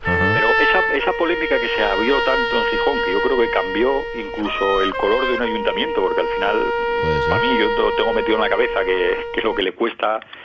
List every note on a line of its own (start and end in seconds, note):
0.04 0.99 A4
0.99 4.43 A#4
4.44 4.92 D#5
4.92 5.41 C5
5.43 9.61 A#4